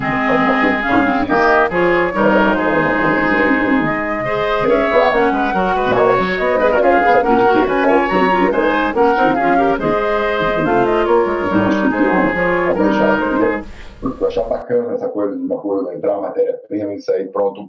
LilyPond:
<<
  \new Staff \with { instrumentName = "flute" } { \time 4/4 \tempo 4 = 141 dis''2 f''4 dis''4 | cis''2 c''2~ | c''4 dis''2 e''4 | fis''2 cis''4 dis''4 |
f''4 fis''4 gis''4 ais''4 | gis''4 fis''4 f''4 dis''4~ | dis''4 f''8 dis''8 cis''2 | c''4 cis''4 ais'4 c''4 | }
  \new Staff \with { instrumentName = "oboe" } { \time 4/4 gis'2. g'4 | gis'4 ais'4 gis'2~ | gis'2 c''4 cis''4~ | cis''8 b'8 ais'8 b'8 cis''4. b'16 ais'16 |
gis'4 ais'4 b'8 cis''4. | c''4 ais'4 gis'8 ais'8 c''4~ | c''2 ais'2 | gis'2 ais'4. gis'8 | }
  \new Staff \with { instrumentName = "clarinet" } { \time 4/4 c'2 cis'8 c'8 ais4 | f'4 dis'2.~ | dis'2 gis'2 | cis'4 fis'2~ fis'8 gis'16 fis'16 |
f'8 gis'8 cis'8 fis'4 f'8 fis'8 f'8 | dis'4 cis'8 dis'8 f'8 g'8 gis'4~ | gis'4 f'2 dis'4~ | dis'4 f'4 dis'2 | }
  \new Staff \with { instrumentName = "bassoon" } { \time 4/4 gis2 cis4 dis4 | f4 g4 gis2~ | gis2. cis'8 b8 | ais8 gis8 fis8 gis8 ais8 fis8 b4 |
cis'8 b8 ais4 cis'4 fis4 | gis4 ais8 c'8 cis'4 gis4~ | gis4 a4 ais8 gis8 g4 | gis8 fis8 f4 g4 gis4 | }
>>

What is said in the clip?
alguma coisa que produzisse. Era um desejo bem claro. Mas é, não sabia de quê, qual seria esse tipo de, de indústria que eu almejava. Eu queria eu achava bacana essa coisa de uma coisa, entrar uma matéria-prima e sair pronto um